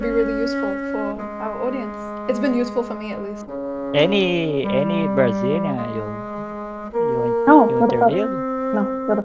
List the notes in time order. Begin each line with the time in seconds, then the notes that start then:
0.00 C#4
1.17 G#3
3.46 C#3
4.62 G3
5.75 G#3
6.92 A#3
8.09 C4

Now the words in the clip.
to be really useful for our audience. It's been useful for me at least. any any Brazilian you you in- No, you you're the first. interviewed? No, you're the